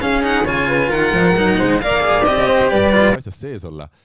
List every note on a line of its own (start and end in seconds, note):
0.00 0.22 C#4
0.00 0.44 C#4
0.00 0.44 G#4
0.00 0.23 F5
0.22 0.44 D#4
0.22 0.46 F#5
0.44 0.89 C#3
0.44 1.35 F4
0.44 0.67 C#5
0.44 0.91 G#5
0.67 0.89 B4
0.89 1.13 D#3
0.89 1.56 A#4
0.89 1.80 F#5
1.13 1.36 F3
1.35 1.59 F#3
1.35 1.80 D#4
1.58 1.81 G#3
1.58 1.80 C5
1.80 2.26 A#3
1.80 1.99 A#4
1.80 2.47 D5
1.80 2.24 F5
1.99 2.22 G#4
2.24 2.71 C4
2.24 2.92 G4
2.24 2.69 D#5
2.47 2.70 C5
2.69 3.16 G3
2.69 3.15 B4
2.69 3.15 D5
2.92 3.15 F4